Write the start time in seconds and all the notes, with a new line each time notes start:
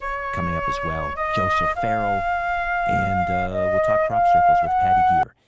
0.01 C#5
1.16 D#5
1.75 F5
3.50 D#5
4.09 F5
4.66 F#5